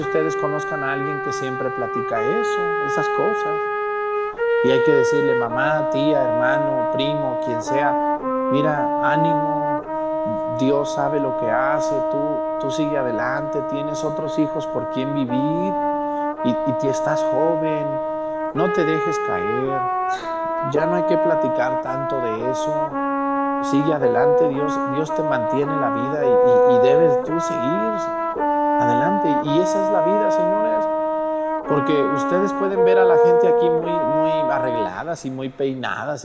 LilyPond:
\new Staff \with { instrumentName = "trombone" } { \time 4/4 \tempo 4 = 55 g'2 gis'2 | ais'4 dis'2 d'8 c'8 | d'4 dis'2.~ | dis'2 d'4 dis'4~ |
dis'4 gis'4 fis'8 e'8 dis'4 | e'8 dis'8 cis'4 b8 cis'8 dis'8 cis'8 | b4 e'4 d'4 dis'4~ | dis'4 cis'4 ais4 dis'4 | }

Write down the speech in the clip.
ustedes conozcan a alguien que siempre platica eso, esas cosas. Y hay que decirle, mamá, tía, hermano, primo, quien sea, mira, ánimo, Dios sabe lo que hace, tú, tú sigue adelante, tienes otros hijos por quien vivir y, y estás joven, no te dejes caer, ya no hay que platicar tanto de eso sigue adelante, Dios, Dios te mantiene la vida y, debes tú seguir adelante. Y esa es la vida, señores. Porque ustedes pueden ver a la gente aquí muy, muy arregladas y muy peinadas